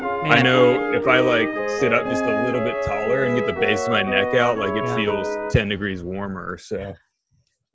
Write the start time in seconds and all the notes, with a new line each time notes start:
0.00 C#4 F4 G#4 F5
0.27 A#4
0.40 F#4
0.51 D4 G#4 B4
0.76 A#4
1.02 D#4 G4 D#5
1.53 G#3 G#4 C5
1.78 A#3 C#5
2.04 C4 D#5 G#5
2.52 C#4 C#5 E5
3.03 G#3 B4
3.55 A#3 F#4 C#5
4.06 B3 B4 D#5
4.55 C#4 E4 G#4 C#5
5.05 G#3 D#4 B4